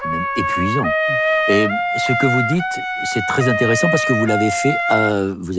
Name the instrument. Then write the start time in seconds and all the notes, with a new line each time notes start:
trumpet
0.00 C#5
0.83 D#5
1.69 F5
2.58 F#5
3.40 D#5
4.26 F5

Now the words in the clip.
C'est même épuisant. Et ce que vous dites, c'est très intéressant parce que vous l'avez fait, euh, vous